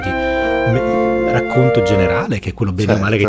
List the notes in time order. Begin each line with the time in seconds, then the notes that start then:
0.00 C4 E4 C5 G5
0.41 A#3
0.73 A3 F4 F5
1.49 A#3 A#4 D5
1.88 C4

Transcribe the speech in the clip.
di me- racconto generale che è quello bene o male che Certo.